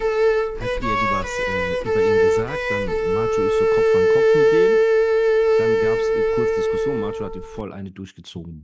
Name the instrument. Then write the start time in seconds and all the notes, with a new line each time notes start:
viola
0.00 A4
0.60 B4
0.82 C#5
1.22 B4
1.85 A4
2.48 B4
2.87 A4